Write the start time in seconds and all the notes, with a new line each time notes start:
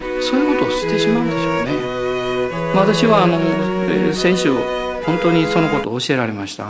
0.00 B3 D#4 F#4 B4
0.79 E3 E4 G#4
1.23 A#4 C#5
1.66 B2 F#4 B4 D#5
2.50 E3 G#4 C#5
3.33 F#3 F#4 A#4
4.15 B3 B4 D#5
5.01 A#3 G#4 F5
5.42 G#3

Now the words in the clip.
そういうことをしてしまうでしょうね。まあ、私はあの先週本当にそのことを教えられました。